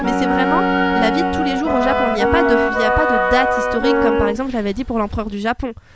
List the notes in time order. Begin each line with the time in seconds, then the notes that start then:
0.00 F#3 C#4 A#4 F#5
1.63 G#3 B3 B4 E5
2.17 A#3 C#4 F#4 F#5
2.43 E5
2.72 B3 D#5
3.78 A#3 C#4 C#5